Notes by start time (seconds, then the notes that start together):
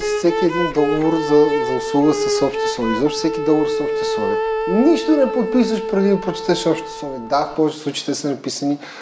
0.00 G#4
0.27 A4
0.49 B4
0.76 G#4
1.02 A4
2.02 G#4
2.51 A4
2.81 B4
3.04 A4